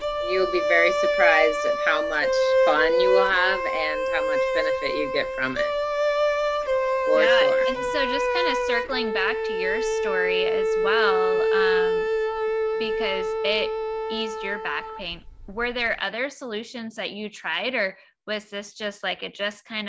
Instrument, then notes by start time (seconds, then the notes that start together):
violin
0.00 D5
2.21 C5
2.76 B4
3.33 C5
5.55 D5
6.66 C5
7.74 B4
8.90 A4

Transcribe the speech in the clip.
You'll be very surprised at how much fun you will have and how much benefit you get from it. For yeah, sure. And so, just kind of circling back to your story as well, um, because it eased your back pain. Were there other solutions that you tried, or was this just like it just kind